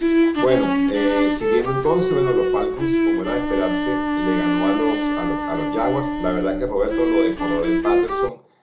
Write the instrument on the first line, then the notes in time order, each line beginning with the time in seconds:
viola
0.01 E4
0.35 D4
0.47 C#4
0.93 D4
1.40 A4
1.64 G4
1.85 F#4
2.79 E4
3.23 D4
6.89 E4
7.38 D4
7.63 E4
7.84 F4
8.08 G4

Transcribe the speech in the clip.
Bueno, eh, siguiendo entonces, bueno, los Falcons, como era de esperarse, le ganó a los, a los, a los Jaguars. La verdad que Roberto, lo de Corredor Patterson